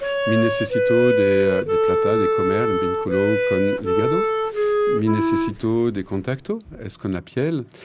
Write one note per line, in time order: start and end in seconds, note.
0.00 0.70 C#5
0.70 1.66 B4
1.66 3.08 A4
3.08 3.80 B4
3.84 4.53 A4
4.53 5.01 G#4
5.03 5.51 E4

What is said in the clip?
Mi necesito de, de plata, de comer, un vínculo con el hígado. Mi necesito de contacto es con la piel.